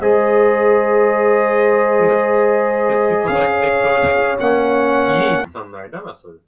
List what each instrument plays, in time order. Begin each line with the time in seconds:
0.00 tuba G#3, trombone G#4, horn C5, trumpet D#5
3.27 tuba C#4, horn C#5, trumpet F5
4.39 tuba A#3, trombone C#4, trumpet F#5